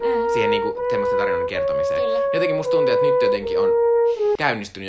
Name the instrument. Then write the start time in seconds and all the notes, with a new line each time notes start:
horn
0.00 A#4
0.75 B4
1.52 C#5
2.64 B4
3.42 A#4
4.16 G#4